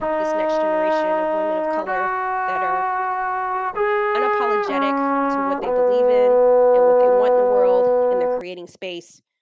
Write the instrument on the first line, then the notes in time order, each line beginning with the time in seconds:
trombone
0.00 D#4
1.86 F#4
3.75 G#4
4.68 C#4
5.64 B3